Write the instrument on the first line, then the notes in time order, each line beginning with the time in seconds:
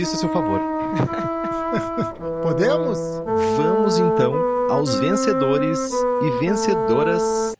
bassoon
0.00 D#4
1.06 E4
2.19 E3
3.25 A3
4.30 B3
4.84 C4
5.89 B3
6.45 A3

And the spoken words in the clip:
isso a seu favor. Podemos? Vamos então aos vencedores e vencedoras